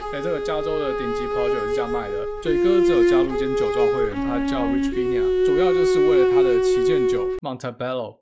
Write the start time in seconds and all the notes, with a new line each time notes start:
0.00 G#4
2.45 F4
3.29 G#4
4.12 C#4
4.92 F#4